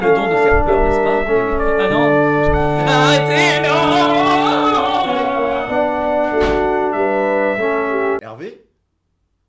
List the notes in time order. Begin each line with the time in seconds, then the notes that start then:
0.00 A3 C#4 A4 F5
0.30 D4
0.63 G3 A#4 E5
1.25 A3 C#4 A4
1.58 D5
1.89 D3 D4
2.53 F#5
3.78 D4
4.10 E5
4.43 F#5
4.75 C#4
5.03 B3 C#4 C#5
5.36 A#3
5.67 B3 D4 D5
6.31 A3 F#4
6.92 G3 B4 E5
7.57 A3 C#4 A4
7.89 G4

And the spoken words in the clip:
le don de faire peur, n'est-ce pas? Eh oui. Ah non j'ai rien fait. Arrêtez, non Hervé